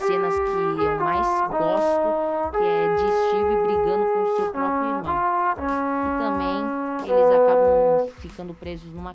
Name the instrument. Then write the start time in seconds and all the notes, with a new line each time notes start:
trombone
0.00 G4
0.77 G#4
0.99 F4
1.51 D#4
2.52 G#4
4.53 C#4
5.06 F4
5.57 C#4
7.06 B3